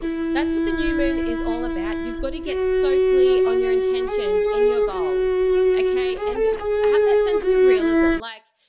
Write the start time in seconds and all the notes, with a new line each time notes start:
0.01 E4
2.45 F#4
4.07 G#4
4.93 F#4
6.16 G#4
6.35 A4
6.59 G#4
7.42 F#4
7.78 E4